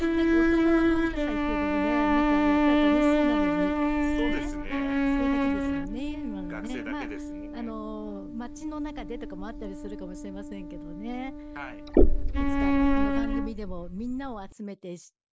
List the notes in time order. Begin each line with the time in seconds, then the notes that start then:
0.00 E4
1.14 D4
4.69 C#4
5.84 D4
12.34 C#4